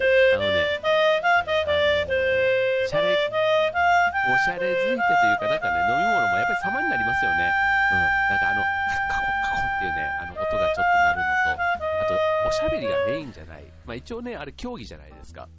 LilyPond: \new Staff \with { instrumentName = "clarinet" } { \time 4/4 \tempo 4 = 145 c''4 d''4 dis''4 f''8 dis''8 | d''4 c''2 d''4 | dis''4 f''4 g''4 c''4 | f''4 dis''8 f''2~ f''8 |
g''1~ | g''1~ | g''4 dis''4 f''4 fis''4 | f''8 dis''2~ dis''8 cis''4 | }